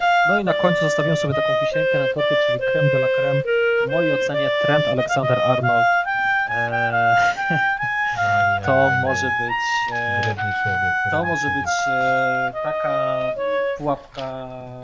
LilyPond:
\new Staff \with { instrumentName = "clarinet" } { \time 4/4 \tempo 4 = 139 f''4 d''2 dis''4 | c''4 d''4 c''2 | ais'4 c''4 d''4. dis''16 f''16 | dis''4 f''4 g''4 gis''8 g''8 |
f''4 g''4 gis''4 f''4 | fis''4 gis''4 ais''4 gis''4 | fis''2 gis''4 f''4~ | f''4 dis''2 cis''4 | }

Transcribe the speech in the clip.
No i na końcu zostawiłem sobie taką wisienkę na torcie, czyli creme de la creme. W mojej ocenie Trent Alexander-Arnold e, Aj, aj, to aj, może być e, człowiek. to może człowiek. być e, taka pułapka